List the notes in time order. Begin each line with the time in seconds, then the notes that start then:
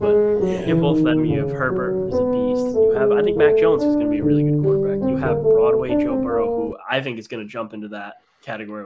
0.01 G#3
0.40 F#3
0.66 E3
0.86 D#3
1.28 C#3
1.68 F#3
2.11 B3
2.74 A3
2.94 G#3
3.36 A3
3.78 D4
4.22 D3
4.62 G3
5.01 C4
5.26 A#3
5.42 A3
5.88 D4
6.08 C4
6.29 A#3